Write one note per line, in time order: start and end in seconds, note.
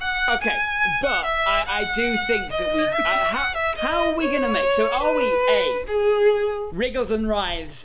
0.00 0.40 F#5
0.40 1.03 G#5
1.03 1.23 F#5
1.23 1.65 E5
1.65 2.49 F#5
2.50 2.92 D#5
2.92 3.34 E5
3.34 3.54 F#5
3.54 3.75 E5
3.76 4.17 D#5
4.21 5.00 C#5
5.00 5.84 B4
5.87 6.71 G#4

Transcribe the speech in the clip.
Okay, but I, I do think that we. I, how how are we gonna make? So are we a Wriggles and Writhes?